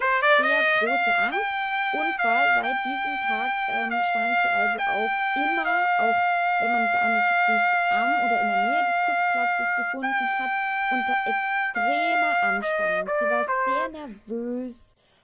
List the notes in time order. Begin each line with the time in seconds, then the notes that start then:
0.00 C5
0.22 D5
0.42 D#5
0.86 F5
1.31 G5
2.18 F5
2.63 G5
3.90 F5
4.78 G5
5.64 F5
10.02 G5
11.74 F5
12.61 D#5
13.06 D5
13.48 C5